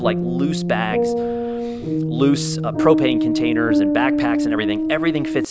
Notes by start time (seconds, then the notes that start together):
0.00 F3
0.90 A#3
1.82 D#3
2.74 D#4
3.67 D4
4.55 D#4